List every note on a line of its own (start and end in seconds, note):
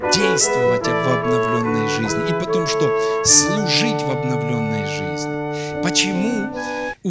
0.00 0.18 B3
0.00 0.18 D4
0.00 0.43 F#4
0.00 0.40 B4
0.18 0.39 A3
0.18 0.39 C#4
0.40 0.60 G#3
0.40 0.80 B3
0.40 0.82 B4
0.40 0.81 E5
0.65 0.81 F#3
0.80 1.22 E3
0.80 1.62 E4
0.80 1.02 A4
0.80 1.22 D5
1.02 1.20 G#4
1.20 1.64 A3
1.20 2.02 A4
1.20 1.63 C#5
1.63 2.05 D3
1.63 2.03 F#4
1.63 2.45 B4
2.05 2.45 E3
2.05 3.28 E4
2.05 2.45 G#4
2.45 3.27 A3
2.45 6.52 A4
2.45 3.27 C#5
3.27 5.72 D3
3.27 6.94 D4
3.27 3.56 D5
3.56 6.52 F#5
5.73 6.12 D4
6.12 6.51 C4
6.51 6.92 B3
6.51 6.93 B4
6.51 6.94 G#5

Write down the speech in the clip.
действовать в обновленной жизни. И потом что? Служить в обновленной жизни. Почему у